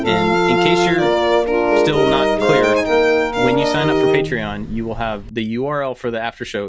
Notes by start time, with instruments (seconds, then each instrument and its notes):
0.00 saxophone A4, violin F5
0.06 tuba F3, horn F4
0.98 tuba A#3, saxophone A#4, violin D5
1.45 horn D4, saxophone F4, violin A#4
1.69 tuba G#3
1.91 tuba G3, horn D#4, saxophone A#4, violin D#5
2.36 tuba G#3, saxophone C5, violin F5
2.62 violin G5
2.75 violin G#5
2.85 tuba A#3, saxophone A#4, violin G5
3.32 horn D4, violin F5
3.58 violin D#5
3.79 tuba D#3, horn G4